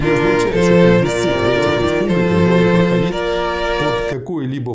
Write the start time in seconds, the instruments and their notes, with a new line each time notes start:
0.00 cello A#2, viola D4, violin F4 A#4
0.51 cello F3, viola F4, violin A4 C5
1.01 cello A#2, violin A#4 D5
1.29 cello C3
1.54 cello D3
1.80 cello D#3
2.07 cello F3, violin A4 C5
3.10 cello A#3, violin A#4 D5